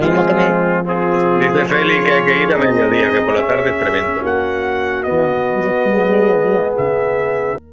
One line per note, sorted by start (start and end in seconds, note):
0.00 2.53 F3
0.00 0.84 G#3
0.00 0.85 C4
0.00 0.85 F4
0.84 1.68 C4
0.84 1.69 F4
0.84 1.68 G#4
1.68 2.52 F4
1.68 4.21 G#4
1.68 2.53 C#5
2.52 3.36 C4
2.52 3.37 D#4
2.52 3.37 D#5
3.36 4.20 C#4
3.36 5.05 C#4
3.36 4.22 E5
4.21 5.05 A#3
4.21 5.90 F#4
4.21 5.03 F#5
5.03 7.58 B3
5.03 5.90 B3
5.03 6.72 D#5
5.90 6.75 G#3
5.90 7.58 G#4
6.77 7.58 C#3
6.77 7.58 E5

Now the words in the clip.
mismo es que me. te metes en un Dice Félix que hay que ir a mediodía, que por la tarde es tremendo. No, yo es que ni a mediodía.